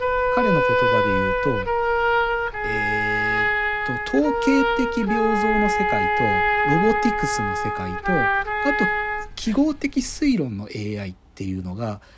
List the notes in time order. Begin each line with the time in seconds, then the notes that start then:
0.00 B4
1.65 A#4
2.52 G#4
4.23 A#4
5.07 G#4
8.02 G4
8.45 G#4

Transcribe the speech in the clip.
彼の言葉で言うとえー、っと統計的平等の世界とロボティクスの世界とあと 記号的推論の AI っていうのが